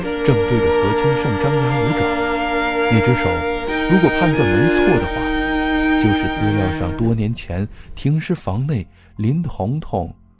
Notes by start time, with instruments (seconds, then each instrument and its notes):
0.00 cello A#3, viola D4, violin A#4
1.69 violin F5
3.67 viola D#4, cello D#4, violin G5
4.32 cello D4, viola F4, violin G#5
4.98 cello D#4, viola D#4, violin G5
6.36 cello D#3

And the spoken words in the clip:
正对着何清盛张牙舞爪。那只手，如果判断没错的话，就是资料上多年前停尸房内林彤彤